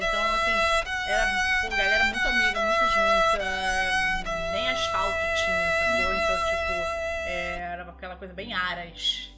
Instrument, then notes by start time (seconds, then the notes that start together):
violin
0.00 E5
0.85 F#5
1.70 G5
2.14 F#5
2.54 E5
3.39 F#5
4.25 E5